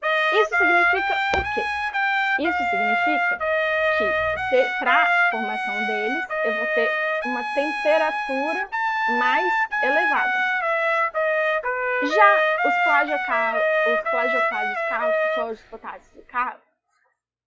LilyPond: \new Staff \with { instrumentName = "trumpet" } { \time 4/4 \tempo 4 = 124 dis''4 f''4 g''4 gis''4 | g''4 f''2 dis''4~ | dis''4 fis''4 f''4 fis''4~ | fis''4 dis''2 gis''4~ |
gis''2 a''2 | gis''4 fis''4 e''4 dis''4 | b'4 dis''4 f''4 fis''8 e''8 | dis''4 e''4 fis''8 e''8 dis''4 | }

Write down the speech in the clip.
Isso significa o quê? Isso significa que para a formação deles eu vou ter uma temperatura mais elevada. Já os, plagioca... os plagioclásios cálcicos, sólidos, potássios e, cal...